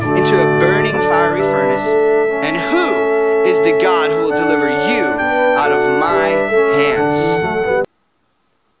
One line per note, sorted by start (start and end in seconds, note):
0.00 0.90 D3
0.00 0.93 A3
0.00 0.92 F#4
0.00 1.34 D5
0.90 1.35 F#3
0.90 2.28 D4
0.90 1.36 A4
1.36 1.81 G3
1.36 1.81 B4
1.36 4.29 E5
1.83 4.29 A3
1.83 5.18 A4
2.28 4.29 C#4
4.29 6.52 D4
4.29 4.72 D4
4.29 5.18 F#5
4.72 5.17 C#4
5.18 5.62 B3
5.18 5.61 B4
5.18 5.62 G5
5.61 6.07 A3
5.61 6.06 F#4
5.61 6.07 F#5
6.07 6.49 G3
6.07 6.48 B4
6.07 6.94 E5
6.48 6.94 A3
6.48 6.96 C#4
6.48 7.82 A4
6.94 7.18 D3
6.94 7.41 D4
6.94 7.84 F#5
7.18 7.41 E3
7.41 7.64 F#3
7.41 7.63 A3
7.64 7.85 G3
7.64 7.85 B3